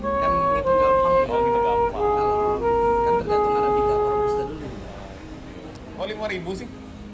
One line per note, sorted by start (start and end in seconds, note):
0.00 0.63 C#5
0.63 1.27 C5
1.27 1.92 A#4
1.94 2.58 G#4
2.58 3.23 A#4
3.23 4.52 G#4